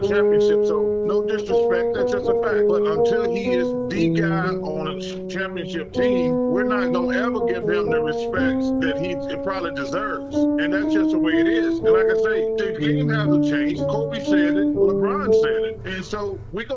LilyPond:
\new Staff \with { instrumentName = "tuba" } { \time 4/4 \tempo 4 = 122 gis2. ais4 | b8 ais8 gis4 ais4 b4 | e4 fis2. | b2. ais8 gis8 |
ais4 c'4 cis'2~ | cis'4 d'4 dis'4 e'4 | a2 d4 d'4 | cis'4 d'4 g4 a4 | }